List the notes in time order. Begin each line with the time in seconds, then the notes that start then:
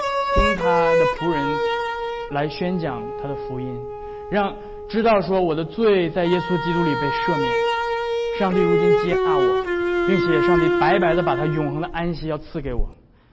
0.00 C#5
0.59 B4
1.16 A#4
2.29 G#4
6.24 A#4
8.52 G#4
9.10 F#4
9.65 F4